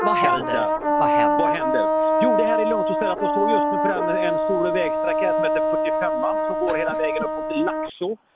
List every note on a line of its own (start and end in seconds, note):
0.00 0.39 F4
0.41 0.80 D#4
0.81 1.58 D4
1.58 3.16 D#4
3.17 3.96 D4
3.98 7.89 D#4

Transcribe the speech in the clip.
Vad händer? Vad händer? Vad händer? Jo, det här är lugnt och ställt. Jag står just nu på den, en stor vägsträcka som heter 45an som går hela vägen upp mot Laxå